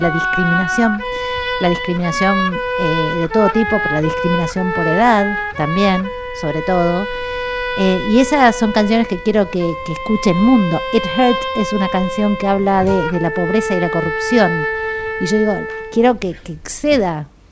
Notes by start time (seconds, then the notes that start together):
0.00 F#4
0.98 B4
2.03 C#5
2.51 B4
3.30 A4
3.53 G#4
4.02 B4
4.56 A4
5.04 G#4
5.54 C#5
6.03 B4
9.59 C5
12.87 A#4
13.13 A4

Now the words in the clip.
la discriminación, la discriminación eh, de todo tipo, pero la discriminación por edad también, sobre todo. Eh, y esas son canciones que quiero que, que escuche el mundo. It Hurt es una canción que habla de, de la pobreza y la corrupción. Y yo digo, quiero que, que exceda